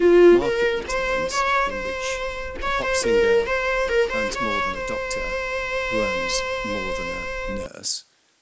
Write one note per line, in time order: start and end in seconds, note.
0.00 0.41 F4
0.41 0.84 A#4
0.87 1.30 C5
1.31 1.70 C#5
1.70 2.56 C5
2.62 2.82 C#5
2.82 3.03 C5
3.03 3.46 A#4
3.46 3.88 C5
3.88 4.09 A#4
4.09 4.31 C5
4.34 4.75 C#5
4.75 7.66 C5